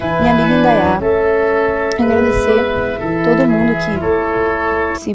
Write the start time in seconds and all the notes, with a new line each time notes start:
0.00 E3 E4 B4 G#5
0.48 D4
0.97 A3 C#4 A4 E5
1.99 G#3 B3 B4
2.99 E3 E4 A4
3.48 G#4
4.00 A3 A4 C#5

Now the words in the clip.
minha amiga Indaiá. Agradecer todo mundo que, se